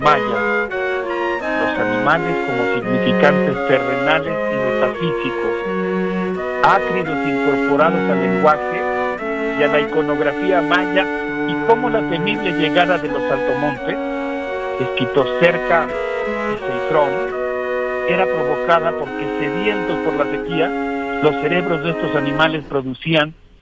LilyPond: <<
  \new Staff \with { instrumentName = "trumpet" } { \time 4/4 \tempo 4 = 85 dis''8 f''8 fis''8 ais''8 gis''8 fis''8 f''4 | dis''4 f''4 dis''4 cis''4~ | cis''4 dis''4 f''4 fis''8 e''8 | d''4 e''4 fis''2~ |
fis''2~ fis''8 gis''4 fis''8~ | fis''4. dis''4 e''4 fis''8~ | fis''8 dis''2~ dis''8 fis''4~ | fis''4 f''2 dis''4 | }
  \new Staff \with { instrumentName = "horn" } { \time 4/4 b'4 cis''4 dis''8 c''8 gis'8 ais'8 | c''4 cis''4 c''4 ais'4~ | ais'4 b'8 ais'8 gis'4 ais'4 | fis'4 a'2.~ |
a'2~ a'8 b'4 cis''8~ | cis''4. b'2 cis''8~ | cis''8 b'2 ais'8 gis'4~ | gis'1 | }
  \new Staff \with { instrumentName = "clarinet" } { \time 4/4 gis'4 fis'8 f'8 dis'4 f'8 fis'8 | gis'2~ gis'8 fis'8 f'4 | fis'2 cis'2 | b4 cis'4 d'2~ |
d'2.~ d'8 cis'8~ | cis'8 fis'2 gis'4 fis'8~ | fis'2. dis'4~ | dis'4 cis'2 dis'4 | }
  \new Staff \with { instrumentName = "cello" } { \time 4/4 gis4 ais4 c'8 gis8 cis'4 | fis4 cis'4 gis4 ais4 | fis4 b4 cis'4 fis4 | b4 a4 d'2 |
d4. d'4 b4 ais8~ | ais4. b4 ais8 gis8 ais8~ | ais8 b2~ b8 c'4~ | c'4 cis'2 c'4 | }
>>